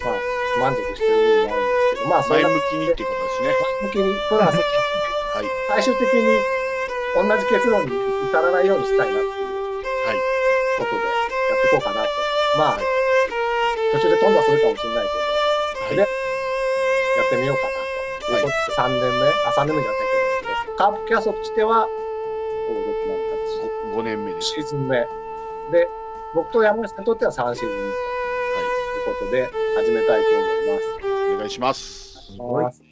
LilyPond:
\new Staff \with { instrumentName = "violin" } { \time 4/4 \tempo 4 = 61 b'4 a'8 b'8 cis''4 c''4 | d''4. c''4. b'4 | g'2 c''4 ais'8 c''8 | d''4 c''8 ais'8 a'4 d''4 |
c''2~ c''8 d''16 e''16 d''4 | c''8. ais'16 a'2.~ | a'1 | b'2 a'4. g'8 | }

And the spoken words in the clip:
まあ、満足してる部分もあるんですけど、まあ、前が向きにっていうことですね。前向きに、プラス、はい。最終的に同じ結論に至らないようにしたいなっていうはい。ことでやっていこうかなと。まあ、はい途中で飛んだするかもしれないけど、はい。で やってみようかなということで、3年目、あ、3年目じゃないけど、えっと、カープキャストとしては、5、6、7、8、5, 年目です。シーズン目。で、僕と山口さんにとっては3シーズン目と はい。いうことで、始めたいと思います。お願いします。はい